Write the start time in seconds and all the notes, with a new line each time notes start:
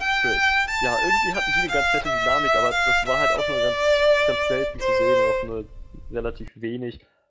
0.00 G5
0.67 A5
1.34 G5
1.68 F5
2.05 E5
2.71 F5
3.05 E5
3.38 D5
4.80 C5